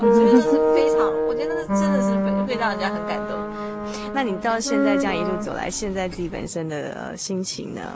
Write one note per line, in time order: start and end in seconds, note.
0.00 0.41 A#3
0.41 1.64 D#3
1.68 2.48 G3
2.48 4.63 G#3
4.64 5.05 C#4
5.05 5.47 G#3